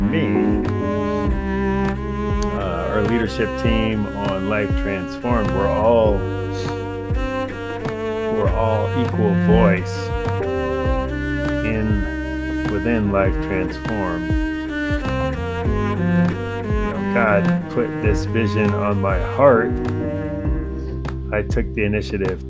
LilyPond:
\new Staff \with { instrumentName = "cello" } { \time 4/4 \tempo 4 = 92 gis,4 gis4 g4 gis4 | ais4 c'4 cis'2 | c'4 ais2 c'8 ais8 | a4 ais4 f4 ais4 |
c'4 d'4 dis'2 | dis4 dis'4. d'8 c'8 ais8 | gis8 f8 ais8 gis8 g8 f8 dis4 | gis4 ais4 dis2 | }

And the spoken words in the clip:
me. Uh, our leadership team on Life Transformed, we're all we're all equal voice in within life transformed you know god put this vision on my heart i took the initiative